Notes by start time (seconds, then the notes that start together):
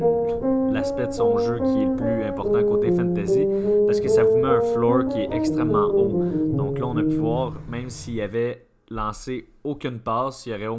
0.00 A#3
0.41 C4
0.77 C#4
1.17 A#3
1.58 C4
2.00 C#4
2.43 G#3
2.84 F3
3.26 G3
3.62 G#3
4.05 A3
4.47 A#3
4.86 C4
5.06 C#4
5.30 D#4
5.47 D#3
5.67 G#3
5.88 G3
6.12 F3
6.30 D#3
6.52 C#3
6.92 D#3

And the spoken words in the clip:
l'aspect de son jeu qui est le plus important côté fantasy parce que ça vous met un floor qui est extrêmement haut. Donc là, on a pu voir, même s'il avait lancé aucune passe, il aurait au